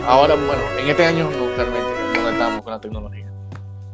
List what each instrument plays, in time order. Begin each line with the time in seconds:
0.00 cello C#4, viola G#4, violin C#5 E5
0.33 cello B3
0.67 cello A#3, viola F#4
1.31 cello B3, violin D#5
1.63 violin B4
1.93 cello C#4, viola E4, violin E5
2.29 violin A#4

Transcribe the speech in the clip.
Ahora, bueno, en este año no, realmente, no estamos con la tecnología.